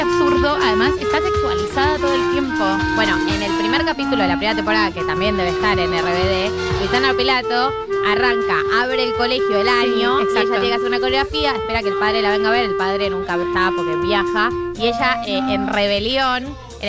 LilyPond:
\new Staff \with { instrumentName = "clarinet" } { \time 4/4 \tempo 4 = 122 f'4 fis'4 gis'4. fis'8 | f'4 dis'2 e'4 | cis'4 dis'8 e'8 fis'2~ | fis'2 g'4 a'4 |
g'2 a'4 g'4~ | g'2. a'4 | g'2. f'4~ | f'2 ais4 c'4 | }